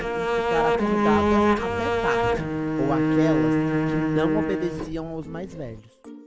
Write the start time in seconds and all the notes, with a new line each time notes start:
0.00 A#3
0.79 G#3
1.57 A#3
2.37 D#3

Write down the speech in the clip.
em ficar acordadas até tarde, ou aquelas que não obedeciam aos mais velhos.